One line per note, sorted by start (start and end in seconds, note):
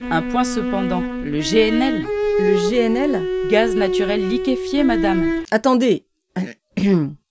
0.01 1.37 B3
1.38 2.04 D#4
2.04 2.72 G#4
2.74 4.76 F#4
4.76 5.45 E4